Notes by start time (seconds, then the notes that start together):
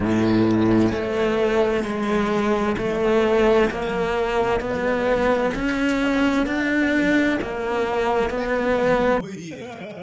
0.00 A2
0.91 A3
1.83 G#3
2.77 A3
3.70 A#3
4.60 B3
5.54 C#4
6.46 D4
7.41 A#3
8.30 B3